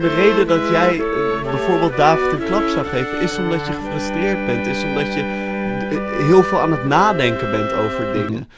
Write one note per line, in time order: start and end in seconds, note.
0.00 0.46 A3
0.00 1.43 E4
0.00 0.46 A4
0.00 0.46 C5
0.46 0.94 G#3
0.46 0.93 B4
0.46 0.95 E5
0.96 1.89 A3
0.96 1.44 A4
0.96 1.45 C#5
1.43 1.90 G4
1.43 1.91 A4
1.43 1.87 C#5
1.87 2.37 B3
1.87 2.35 B4
1.87 2.39 D5
1.94 2.37 F#4
2.37 2.84 C#4
2.37 2.85 E4
2.37 3.83 A4
2.37 2.83 E5
2.83 3.32 D4
2.83 5.94 D4
2.83 3.78 F#5
3.32 3.79 D3
3.79 6.88 G3
3.79 6.92 B4
3.79 5.94 G5
5.94 8.29 G4
5.94 6.89 D5
6.92 8.29 C4
6.92 8.29 C5
6.92 8.29 E5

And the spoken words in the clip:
De reden dat jij eh, bijvoorbeeld David een klap zou geven... is omdat je gefrustreerd bent. Is omdat je eh, heel veel aan het nadenken bent over dingen.